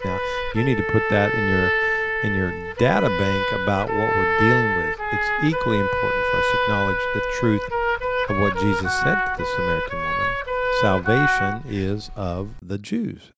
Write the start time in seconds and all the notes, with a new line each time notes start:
0.00 B4
0.54 A4
2.76 B4
3.87 A4
4.98 G#4
5.51 B4
7.70 A#4
8.00 B4
8.27 C#5
8.54 A#4
8.83 F#4
9.38 B4
9.89 C#5
10.46 B4
11.04 F#4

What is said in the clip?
Now, you need to put that in your in your data bank about what we're dealing with. It's equally important for us to acknowledge the truth of what Jesus said to the Samaritan woman. Salvation is of the Jews.